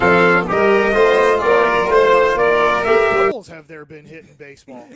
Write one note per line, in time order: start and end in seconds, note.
0.00 0.46 F3
0.00 0.45 C4
0.00 0.47 A4
0.00 0.46 F5
0.47 0.93 G3
0.47 0.93 G4
0.47 0.93 A#4
0.47 1.40 D#5
0.93 1.41 A3
0.93 2.83 F4
0.93 1.41 C5
1.40 1.88 A#3
1.40 1.92 A#4
1.40 1.88 D5
1.88 2.35 A3
1.88 2.37 C5
1.88 2.38 C5
2.35 2.82 A#3
2.35 3.32 A#4
2.35 2.84 D5
2.84 3.09 A3
2.84 3.32 G4
2.84 3.31 E5
3.11 3.32 G3